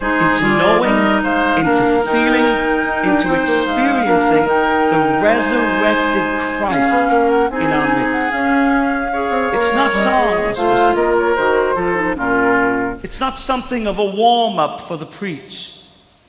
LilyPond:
<<
  \new Staff \with { instrumentName = "flute" } { \time 4/4 \tempo 4 = 148 c''4 d''4 dis''4 f''4~ | f''4 g''2.~ | g''4 f''2 g''4~ | g''4 gis''2.~ |
gis''8 f''4. fis''8 gis''4. | fis''8 f''2.~ f''8~ | f''8 dis''4. f''4 dis''8 cis''8 | c''2 ais'2 | }
  \new Staff \with { instrumentName = "oboe" } { \time 4/4 gis'2 ais'4 c''4 | ais'1 | c''2 ais'2~ | ais'4 c''2.~ |
c''8 gis'4 ais'4 gis'4.~ | gis'2~ gis'8 cis''4.~ | cis''2 c''4 ais'4~ | ais'4 a'4 f'2 | }
  \new Staff \with { instrumentName = "clarinet" } { \time 4/4 dis'4 f'4 dis'2 | d'4 dis'2.~ | dis'2 d'4 dis'4~ | dis'1~ |
dis'8 cis'2 dis'4.~ | dis'8 cis'2 gis'4 ais'8~ | ais'4 gis'4 f'2 | fis'4 f'8 dis'8 cis'2 | }
  \new Staff \with { instrumentName = "bassoon" } { \time 4/4 gis4 g8 f8 g4 gis4 | ais4 dis2 dis'8 d'8 | c'8 ais8 gis4 ais4 dis4~ | dis4 gis2.~ |
gis8 cis'8 b8 ais4 c'4.~ | c'8 cis'2~ cis'8 c'8 ais8 | gis8 g8 gis4 a4 ais4 | dis4 f4 ais,2 | }
>>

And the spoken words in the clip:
into knowing, into feeling, into experiencing the resurrected Christ in our midst. It's not songs we're singing. It's not something of a warm up for the preach.